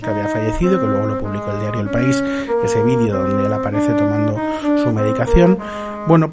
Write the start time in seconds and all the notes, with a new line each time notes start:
0.02 D#4
0.61 C4
1.23 G#3
1.84 C#4
2.47 A#3
3.11 C4
3.71 D4
4.35 D#4
4.62 D4
4.97 C4
5.25 A#3
5.57 G#3